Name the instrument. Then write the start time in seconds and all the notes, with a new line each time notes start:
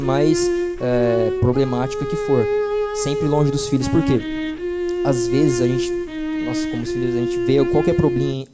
viola
0.01 F4
0.78 F#4
1.53 G#4
3.79 C#4
4.18 D#4
4.57 F4
6.07 D#4
6.84 F4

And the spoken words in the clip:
mais é, problemática que for, sempre longe dos filhos. Por quê? Às vezes a gente nós como filhos, a gente vê qualquer probleminha,